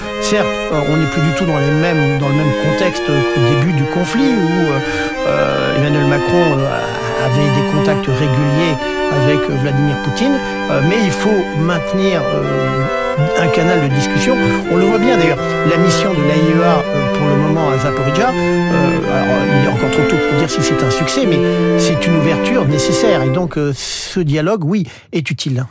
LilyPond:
<<
  \new Staff \with { instrumentName = "violin" } { \time 4/4 \tempo 4 = 82 dis''4 f''4 g''4 gis''4~ | gis''4 g''2. | a''4 ais''2 a''4~ | a''4 g''2. |
d''4 e''4 f''4 g''4 | f''4 e''4 d''2 | e''4 a''4 g''4 f''4 | e''4 d''2 c''4 | }
  \new Staff \with { instrumentName = "violin" } { \time 4/4 c''4 cis''2 c''4 | d''4 ais'2 c''8 d''8 | dis''4 d''2 dis''4 | d''4 b'2.~ |
b'4 c''2 b'4 | a'8 b'8 c''2 b'4 | c''2 b'4 a'4 | g'4 a'4 b'4 g'4 | }
  \new Staff \with { instrumentName = "viola" } { \time 4/4 gis'2 ais'4 dis'4 | f'4 dis'2. | f'4 g'2. | fis'4 d'2. |
g'2 a'4 d'8 e'8 | f'4 g'4 a'4 g'4~ | g'4 f'8 e'8 d'4 c'8 d'8 | e'8 g'8 f'8 e'8 d'4 e'4 | }
  \new Staff \with { instrumentName = "cello" } { \time 4/4 gis4 cis'4 ais4 gis4 | ais4 dis4 dis'8 d'8 c'4~ | c'4 ais8 a8 g4 c'4 | d'4 g2.~ |
g4 c'8 b8 a4 g4 | d4 e4 f4 g4 | c4 f4 g4 a8 b8 | c'4 f4 g4 c4 | }
>>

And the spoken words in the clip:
Certes, on n'est plus du tout dans les mêmes dans le même contexte qu'au début du conflit où euh, Emmanuel Macron avait des contacts réguliers avec Vladimir Poutine, mais il faut maintenir un canal de discussion. On le voit bien d'ailleurs. La mission de l'AIEA pour le moment à Zaporizhia, alors il est encore trop tôt pour dire si c'est un succès, mais c'est une ouverture nécessaire. Et donc ce dialogue, oui, est utile.